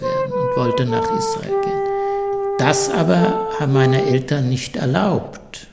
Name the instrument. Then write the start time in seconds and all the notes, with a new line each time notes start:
saxophone
0.00 C5
0.28 B4
0.84 A4
1.43 G4
3.13 A4
3.68 G4